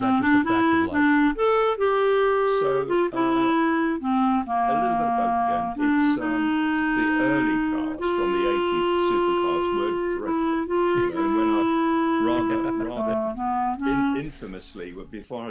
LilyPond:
\new Staff \with { instrumentName = "clarinet" } { \time 4/4 \tempo 4 = 135 c'8 d'8 e'4 d'4 a'4 | g'2~ g'8 f'8 e'4~ | e'4 c'4 ais2~ | ais4 d'4 dis'2~ |
dis'2 f'2~ | f'2. e'4 | f'4 e'2.~ | e'4 a4 b4 cis'4 | }